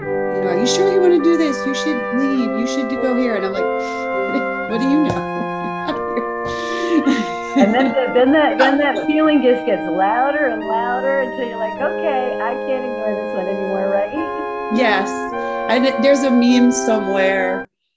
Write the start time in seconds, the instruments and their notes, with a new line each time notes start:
0.00 tuba G3, trombone B3, horn D4, trumpet G4
1.17 trombone G4, horn B4, trumpet D5
2.35 tuba C4, horn C5, trumpet E5
2.95 tuba A#3
3.53 tuba A3, trombone C4, trumpet F5
4.12 tuba G3
4.68 tuba F3, trombone F4, trumpet G#5
5.89 tuba A#3, horn A#4, trumpet D5
7.04 trumpet F5
7.66 trombone D4
8.25 trombone D#4, tuba D#4, trumpet G5
10.61 tuba G3, trumpet A#5
11.75 tuba G#3, horn C5, trumpet G#5
14.14 tuba C#4, trombone F4, horn G#4
14.71 tuba C4
15.28 tuba A#3, horn C#5, trumpet G5
16.47 tuba C4, trombone E4, horn G4
17.07 horn G#4
17.34 horn A#4